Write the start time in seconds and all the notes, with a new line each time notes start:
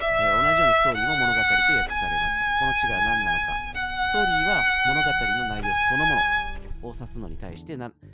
0.00 E5
0.94 F#5
1.89 G#5
3.74 F#5
5.62 G#5